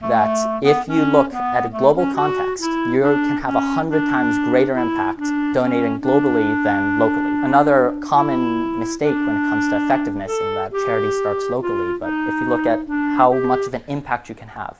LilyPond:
\new Staff \with { instrumentName = "clarinet" } { \time 4/4 \tempo 4 = 140 a4. b8 cis'4 b4 | a8 cis'8 fis'4 e'4 d'4 | cis'4 d'2 e'4 | d'4 cis'4 d'2~ |
d'2. e'4~ | e'4 d'2. | a'4 g'2 f'4 | dis'2 d'4 g'4 | }